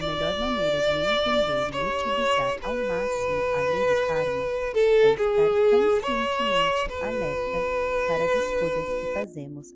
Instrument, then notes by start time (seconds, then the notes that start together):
violin
0.00 D5
1.72 C#5
2.61 B4
4.73 A4
5.17 G#4
6.02 C#5
6.89 B4